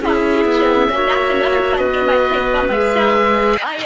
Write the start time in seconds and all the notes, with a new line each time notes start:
0.00 C#4 E4 G#4 E5
0.44 B3
0.90 A#3 F#4 C#5
1.77 B3 B4 D#5
2.68 G#3 G#4 E5